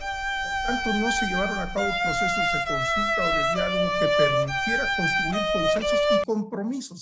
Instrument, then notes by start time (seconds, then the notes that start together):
violin
0.00 G5
1.76 F5
2.65 E5
3.55 D5
4.47 G5
5.32 D#5
5.81 D5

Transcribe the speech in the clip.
Por tanto, no se llevaron a cabo procesos de consulta o de diálogo que permitiera construir consensos y compromisos